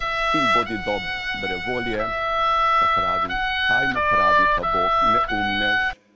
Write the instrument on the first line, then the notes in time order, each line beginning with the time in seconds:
oboe
0.00 E5
0.65 F#5
1.98 E5
3.28 F#5
3.94 D5
4.62 E5
5.27 F#5